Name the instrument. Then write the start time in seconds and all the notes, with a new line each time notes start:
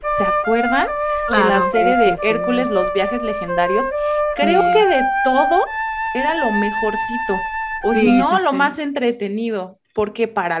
flute
0.02 D5
0.43 F5
0.86 D5
1.30 C5
1.73 F5
2.17 D5
3.47 C5
3.91 D5
4.35 F5
4.78 G5
5.65 A5
7.81 G5
8.05 F5